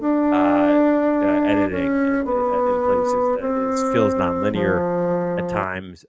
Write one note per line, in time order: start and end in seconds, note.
0.00 1.70 D4
1.70 2.25 C#4
2.25 3.38 B3
3.40 4.53 C4
4.53 5.63 F3